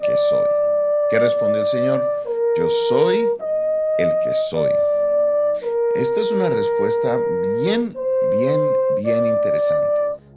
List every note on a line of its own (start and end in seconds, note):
0.00 2.25 D5
2.25 3.38 A#4
3.39 4.52 D#5
4.53 5.62 D5
5.62 7.88 A#4
7.94 9.04 C5
9.04 10.17 D5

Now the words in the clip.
que soy. ¿Qué respondió el Señor? Yo soy el que soy. Esta es una respuesta bien bien, bien interesante.